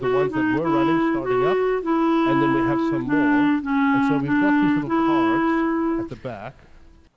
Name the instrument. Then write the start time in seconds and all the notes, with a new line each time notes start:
clarinet
0.00 F#4
0.29 D#4
0.61 E4
1.21 F#4
1.82 E4
3.04 D4
3.62 C#4
4.23 D4
4.86 E4